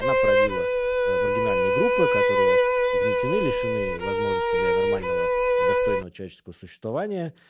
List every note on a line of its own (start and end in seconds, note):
0.00 0.49 C5
0.49 3.99 B4
3.99 4.99 A#4
5.01 6.01 B4